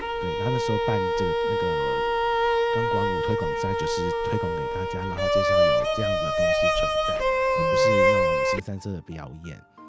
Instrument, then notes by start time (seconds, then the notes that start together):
violin
0.00 A#4
5.17 D5
5.84 D#5
7.19 C5